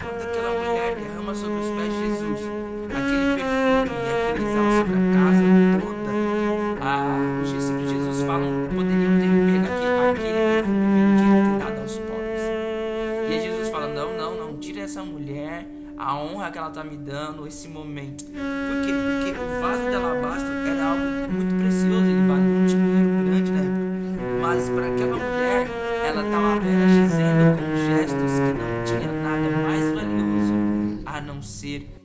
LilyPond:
\new Staff \with { instrumentName = "cello" } { \time 4/4 \tempo 4 = 62 ais4 gis2 cis'8 c'8 | ais8 gis8 fis4 gis4 cis4~ | cis4 fis4 b8 a8 g4 | a2. d'4~ |
d'2. cis'4 | b4 cis'4 fis2~ | fis4 b,4 b8 ais8 gis8 fis8 | e8 dis8 cis8 ais,8 dis4 gis,4 | }